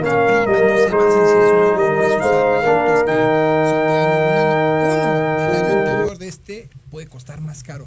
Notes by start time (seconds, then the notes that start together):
0.00 A#3 C#4 A#4 F5
0.46 G3 A#3 D#5
0.89 G#3 D#4 G#4 C5
1.74 G3 A#4 D#5
2.19 G#3 C5 F5
2.62 A#3 D4 A#4
3.06 D#3 D#4 G5
5.47 F3
5.67 G3
5.90 G#3